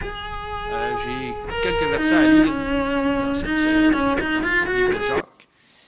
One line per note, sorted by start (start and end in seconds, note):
0.01 1.48 G#4
1.50 1.96 A#4
1.96 2.45 D#4
2.45 3.43 C#4
3.44 3.93 D#4
3.93 4.17 C#4
4.20 4.43 D#4
4.43 4.66 F4
4.66 4.91 F#4
4.92 5.17 G#4